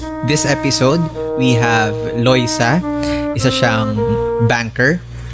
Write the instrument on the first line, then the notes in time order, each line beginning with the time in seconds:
bassoon
0.00 D#4
1.12 D#3
2.25 D#4
2.80 D4
3.38 C4
3.95 A#3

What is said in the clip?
this episode, we have Loisa. Isa siyang banker